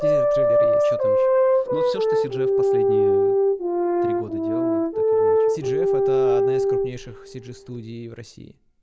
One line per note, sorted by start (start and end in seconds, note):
0.00 0.99 D5
0.99 1.65 C5
1.66 1.95 B4
1.95 2.28 A4
2.29 3.59 G4
3.59 4.25 F4
4.27 4.92 E4
4.92 5.58 A4
5.61 6.93 G4